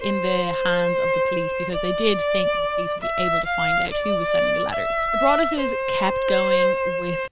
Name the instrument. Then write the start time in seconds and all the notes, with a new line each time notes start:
violin
0.00 C5
1.72 D5
3.02 E5
3.44 F5
3.90 D5
4.71 E5
5.57 C5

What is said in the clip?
in the hands of the police because they did think that the police would be able to find out who was sending the letters. The Broadduses kept going with